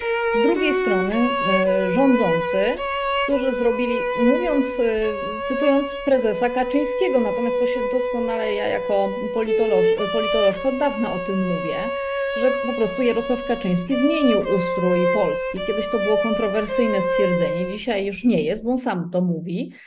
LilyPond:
\new Staff \with { instrumentName = "violin" } { \time 4/4 \tempo 4 = 108 ais'4 fis'4 cis''4 b'4~ | b'4 cis''4 b'2~ | b'4 cis''2 b'4~ | b'1~ |
b'4 a'4 d''4 cis''4~ | cis''1~ | cis''4 d''4 c''2 | d''2 c''2 | }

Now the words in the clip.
Z drugiej strony, y, rządzący którzy zrobili, mówiąc, y, cytując prezesa Kaczyńskiego, natomiast to się doskonale ja jako politoloż, politolożka od dawna o tym mówię, że po prostu Jarosław Kaczyński zmienił ustrój Polski. Kiedyś to było kontrowersyjne stwierdzenie, dzisiaj już nie jest, bo on sam to mówi.